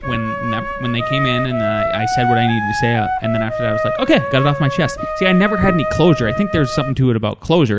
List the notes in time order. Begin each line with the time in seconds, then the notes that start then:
0.02 C#5
0.97 D#5
1.49 E5
1.98 F#5
2.47 G#5
2.94 F#5
3.22 E5
3.47 D#5
3.96 C#5
4.96 D#5